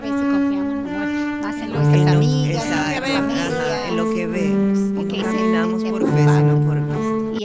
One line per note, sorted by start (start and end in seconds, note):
0.00 0.85 C#4
0.85 1.72 D4
1.74 2.59 D3
2.59 3.02 D4
3.02 3.46 C#4
3.49 3.89 B3
3.89 4.32 A3
4.32 5.19 G3
5.21 6.08 A3
6.08 6.93 D3
6.93 7.37 A3